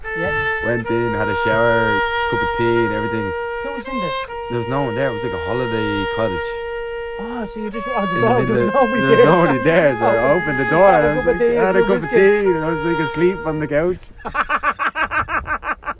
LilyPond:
\new Staff \with { instrumentName = "oboe" } { \time 4/4 \tempo 4 = 140 a'2 ais'2~ | ais'1~ | ais'4 c''4 ais'2~ | ais'1~ |
ais'2 cis''2 | c''2. gis'4~ | gis'2. ais'4 | gis'4 ais'2. | }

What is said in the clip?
Yeah. Went in, had a shower, cup of tea, and everything. Who was in there? There was no one there. It was like a holiday cottage. Oh, ah, so you just oh the door the there was nobody there was nobody there, so I opened the door and I was like, tea, I had a cup of tea, and I was like asleep on the couch.